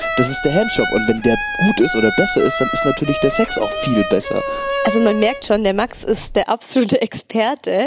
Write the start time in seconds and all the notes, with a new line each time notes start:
0.00 E5
0.28 F#5
1.21 G#5
1.80 F#5
2.38 E5
3.04 D#5
3.31 E5
3.47 F#5
3.60 D#5
4.23 C#5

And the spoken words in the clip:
das ist der Handjob. Und wenn der gut ist oder besser ist, dann ist natürlich der Sex auch viel besser. Also man merkt schon, der Max ist der absolute Experte.